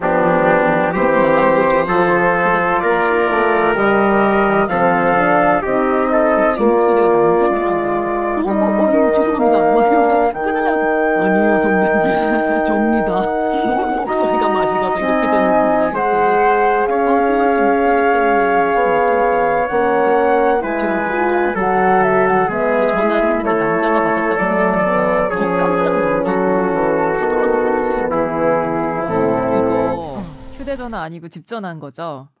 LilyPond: <<
  \new Staff \with { instrumentName = "flute" } { \time 4/4 \tempo 4 = 64 g'4 c''2 d''4 | dis''4 f''4 dis''4 d''4~ | d''4 dis''4 f''4 g''4~ | g''2 fis''4 ais''4 |
gis''4 fis''4 f''2~ | f''4 fis''4 gis''4 fis''8 e''16 fis''16 | e''4 cis''4 d''4 cis''8 b'8 | a'2 gis'4 a'4 | }
  \new Staff \with { instrumentName = "trumpet" } { \time 4/4 d'4 g'4 a'4 ais'4~ | ais'4 a'4 g'8 a'8 ais'4~ | ais'1~ | ais'2. dis''4~ |
dis''4 c''4 cis''2~ | cis''2 b'4 a'4 | gis'4 a'2 gis'4 | fis'2 e'2 | }
  \new Staff \with { instrumentName = "horn" } { \time 4/4 b4 c'4 f'2 | g'4 c'8 d'8 dis'4 f'4~ | f'4 dis'4. d'8 dis'4~ | dis'2. fis'4 |
dis'4 gis'2.~ | gis'4 cis'4 e'8 f'8 fis'4 | b8 e'4. a8 b8 cis'4~ | cis'4 b2 c'4 | }
  \new Staff \with { instrumentName = "bassoon" } { \time 4/4 f4 e4 f4 ais8 a8 | g4 f4 c'4 ais4 | gis4 g8 dis8 ais4 dis4~ | dis2. dis'4 |
c'4 gis4 cis'2 | b4 ais4 gis4 fis4 | gis4 a4 fis4 f4 | fis8 e8 dis4 e4 a,4 | }
>>